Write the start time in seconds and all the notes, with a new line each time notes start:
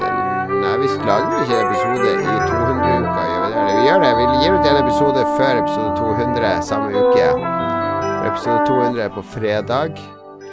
0.00 F#4
0.48 G4
0.99 E4
1.48 F#4
1.98 G4
2.25 F#4
2.50 E4
2.76 D4
3.03 E4
3.52 D4
6.67 C#4
6.90 B3
7.43 E4
8.44 D4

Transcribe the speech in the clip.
Nei, vi lager vel ikke en episode i 200-uka, gjør vi det? Eller vi gjør det. Vi gir ut en episode før episode 200 samme uke. For episode 200 er på fredag.